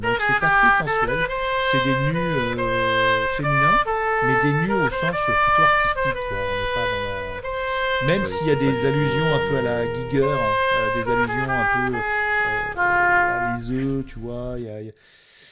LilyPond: \new Staff \with { instrumentName = "oboe" } { \time 4/4 \tempo 4 = 141 ais'8 gis'8 g'4 a'8 b'8 c''4~ | c''4 b'4 c''2 | d''4 a'2 ais'8 c''8 | d''2 c''8 b'4.~ |
b'4. c''2 ais'8~ | ais'1 | c''2 ais'8 gis'8 g'4 | gis'2 f'2 | }